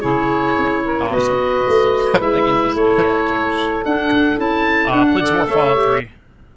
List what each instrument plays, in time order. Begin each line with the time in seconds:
0.00 tuba C#3, clarinet E4, saxophone G#4, oboe C#5
0.58 tuba C#4
0.84 saxophone A#4
1.09 tuba B3, clarinet F#4, saxophone B4, oboe D#5
1.67 tuba A3
2.19 tuba G#3, clarinet E4, oboe E5
2.74 tuba A3, saxophone A4, oboe C#5
3.84 tuba D4, clarinet D4, oboe F#5
4.36 tuba C#4, clarinet E4, oboe A5
4.90 clarinet D4, tuba D4, oboe F#5
5.18 clarinet A4, saxophone D5
5.47 tuba A3, saxophone C#5, oboe E5
5.75 clarinet G4